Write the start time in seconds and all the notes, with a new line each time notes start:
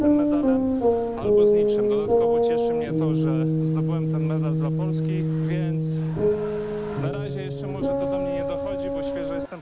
0.00 D4
0.42 C4
0.80 A#3
1.23 G#3
2.07 A#3
2.87 D#3
6.16 G#3
6.96 C#3
7.81 C#4